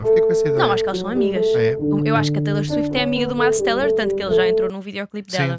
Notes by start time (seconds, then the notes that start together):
0.02 A3
0.91 F#3
1.14 G3
1.34 A3
1.78 D3
2.69 D4
2.93 C#4
3.14 B3
3.38 A3
3.58 G3
3.81 A3
4.01 G3
4.28 A3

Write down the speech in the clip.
Eu fiquei com essa ideia. não, acho que elas são amigas. Ah, é? Eu- Eu acho que a Taylor Swift é amiga do Miles Teller, tanto que ele já entrou num videoclipe dela.